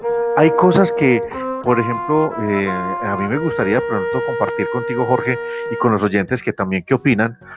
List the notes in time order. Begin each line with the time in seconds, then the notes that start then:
0.00 A#3
1.32 C4
1.66 F4
2.30 E4
2.65 F4
3.31 A#4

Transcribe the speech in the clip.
hay cosas que por ejemplo, eh, a mí me gustaría pronto compartir contigo, Jorge, y con los oyentes que también qué opinan.